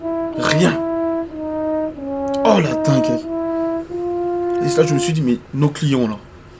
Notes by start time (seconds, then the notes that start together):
0.00 E4
0.32 D#4
0.63 E4
1.28 D#4
1.95 C#4
2.58 D#4
3.21 E4
3.89 F4